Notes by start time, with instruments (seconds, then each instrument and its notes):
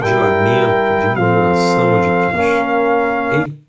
0.00 tuba G3, trombone E4, horn A#4, trumpet G5
1.15 tuba F3, trombone C4, horn A4, trumpet F5
2.32 tuba A#3, trombone C#4, horn A#4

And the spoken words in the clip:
de lamento, de murmuração ou de queixa. Em